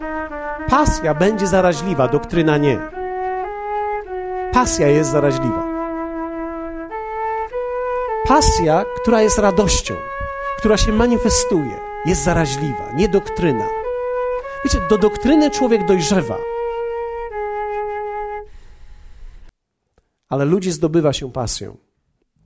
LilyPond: \new Staff \with { instrumentName = "flute" } { \time 4/4 \tempo 4 = 104 dis'8 d'8 dis'4 d'4 ais4 | dis'4 fis'4 gis'4 fis'4 | e'1 | a'4 b'4 a'4 b'4~ |
b'4 cis''2 b'4 | gis'2. a'4 | b'4 cis''4 gis'2 | ais'2 gis'2 | }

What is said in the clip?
Pasja będzie zaraźliwa, doktryna nie. Pasja jest zaraźliwa. Pasja, która jest radością, która się manifestuje, jest zaraźliwa, nie doktryna. Wiecie, do doktryny człowiek dojrzewa. Ale ludzi zdobywa się pasją.